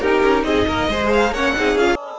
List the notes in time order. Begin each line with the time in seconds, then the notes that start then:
0.00 D#4 G4 A#4
0.22 C#4
0.43 C4 G#4 D#5
0.67 A#3 A#4
0.88 G#3 G#4 C5
1.12 F5
1.31 A#3 C#4 C#5 F#5
1.56 C4 D#4 G#4
1.76 C#4 F4 F5